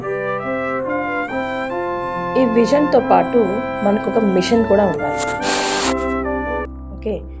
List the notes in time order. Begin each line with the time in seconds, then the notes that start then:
0.00 G3 G4 B4 D5
0.39 C4 C5 E5
0.84 D4 F4 F5
1.06 B4
1.28 C4 E4 C5 G5
1.69 F4 A5
2.13 F3
2.97 C4 E4 G5
4.54 C#4 A4 A5
4.97 D4 F5
5.39 B3 G4 G5
5.82 C4 E5
6.23 D4 D5
6.46 B3 G#4